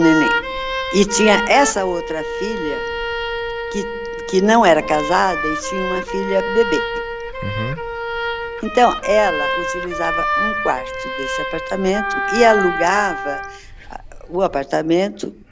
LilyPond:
\new Staff \with { instrumentName = "oboe" } { \time 4/4 \tempo 4 = 141 ais'4 c''4. ais'4 a'8 | ais'1~ | ais'2.~ ais'16 c''8.~ | c''16 d''4 c''4 ais'4.~ ais'16~ |
ais'4~ ais'16 c''4 ais'4.~ ais'16~ | ais'16 dis''4 c''2 d''8.~ | d''4~ d''16 c''2~ c''8. | g'1 | }